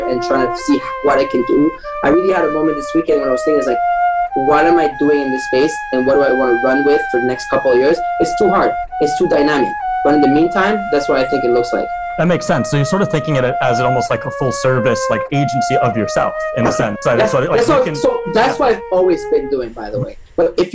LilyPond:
\new Staff \with { instrumentName = "flute" } { \time 4/4 \tempo 4 = 98 f'4 c''2 d''4~ | d''4 dis''4 f''4 g''4 | gis''2 g''2 | gis''4 f''4. fis''8 gis''4 |
fis''4 f''2. | dis''2 f''4 cis''4 | c''4 f''4 dis''4. cis''8 | c''8 ais'2~ ais'8 gis'4 | }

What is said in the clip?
and trying to see what i can do. I really had a moment this weekend when i was thinking is like what am I doing in this space and what do I want to run with for the next couple of years? It's too hard. It's too dynamic. But in the meantime, that's what I think it looks like. That makes sense. So you're sort of thinking it as almost like a full service, like agency of yourself in a sense. So that's, so, like, that's can, so that's yeah. what I've always been doing, by the way. But if